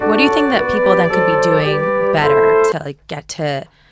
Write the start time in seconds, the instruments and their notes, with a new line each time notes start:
0.00 tuba D4, trombone F#4, horn A4, trumpet D5
0.27 tuba C#4
0.55 tuba B3, horn B4
0.82 trombone G4
1.09 tuba F#3, trombone A4, horn C5
1.63 tuba G3, trombone G4, horn B4
2.19 tuba A3, trombone E4, horn A4, trumpet C5